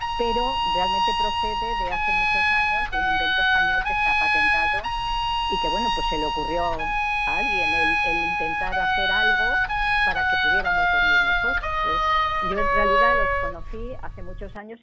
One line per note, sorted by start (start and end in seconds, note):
0.00 1.91 A#5
1.91 2.88 G#5
2.92 3.84 F#5
3.84 4.81 G#5
4.83 6.77 A#5
6.78 8.71 G#5
8.71 9.68 F#5
9.69 10.14 G#5
10.14 10.63 F#5
10.64 11.60 F5
11.62 12.55 D#5
12.55 13.52 C#5